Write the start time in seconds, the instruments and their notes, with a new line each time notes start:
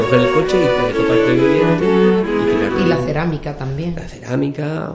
0.00 cello A#3, viola F#4, violin C#5
0.46 cello B3, violin B4 D5
0.91 cello C#4, viola E4, violin A4 C#5
1.16 cello D4
1.35 cello E4, violin G#4 B4
1.58 cello E3, viola D4
1.78 cello F#3, viola C#4, violin F#4 A4
2.02 viola B3
2.15 viola A3
2.21 cello G#3, viola B3, violin E4 G#4
2.49 cello A3
2.69 cello B3, violin F#4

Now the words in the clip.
coger el coche y te al ecoparque ingrediente y tirarlo. Y la cerámica también. La cerámica,